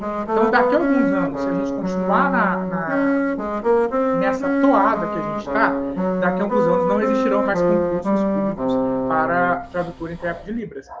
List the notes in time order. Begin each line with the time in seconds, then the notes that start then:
0.00 G#3
0.26 A3
0.53 B3
0.77 C#4
1.32 C#3
1.82 F#3
2.86 C#4
3.36 G#3
3.63 A#3
3.90 C4
4.39 C#4
4.91 G#3
5.44 C#3
5.95 F#3
6.48 B3
6.99 C4
7.52 F3
8.03 G3
8.55 C3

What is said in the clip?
Então, daqui a alguns anos, se a gente continuar na, na nessa toada que a gente está, daqui a alguns anos não existirão mais concursos públicos para tradutor e intérprete de Libras,